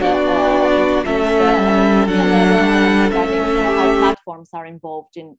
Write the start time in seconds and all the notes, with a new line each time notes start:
0.00 B3 D4 F#4 D5
1.05 A3 C#4 A4 E5
1.57 G3
2.06 F#3 D4 F#5
2.59 G3
3.11 A3 C#4 E5
3.66 G4